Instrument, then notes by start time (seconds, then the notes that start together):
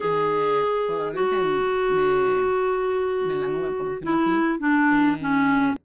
clarinet
0.00 G#4
1.13 F#4
4.03 E4
4.59 D4
5.20 C#4